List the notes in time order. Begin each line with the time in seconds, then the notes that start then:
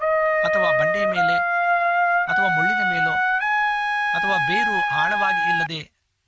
0.00 D#5
1.15 F5
2.27 F#5
3.40 G#5